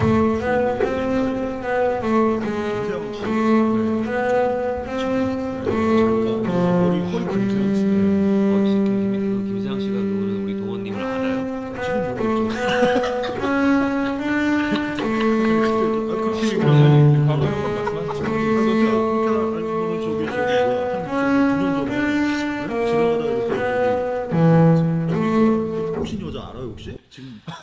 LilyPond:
\new Staff \with { instrumentName = "double bass" } { \time 4/4 \tempo 4 = 74 a8 b8 c'4 b8 a8 gis4 | a4 b4 c'4 a4 | f4 g2.~ | g4. c'4 b8 a8 b8~ |
b8 cis'4 d'4 a4.~ | a8 d4 gis4 a4.~ | a4 b4 cis'4 d'4 | ais4 b4 e4 a4 | }